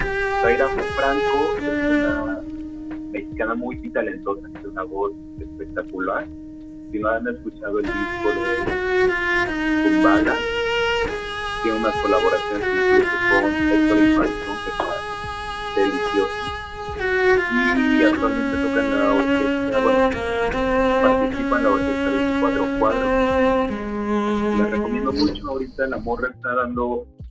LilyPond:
\new Staff \with { instrumentName = "cello" } { \time 4/4 \tempo 4 = 76 g'4 gis'4 d'4 dis'4~ | dis'1~ | dis'2 f'4 fis'8 f'8 | dis'4 ais'4 gis'2 |
fis'8 f'8 dis'4 gis'2~ | gis'4. fis'8 f'8 dis'8 cis'4~ | cis'4 c'8 ais8 c'4 cis'4~ | cis'4 c'4 gis2 | }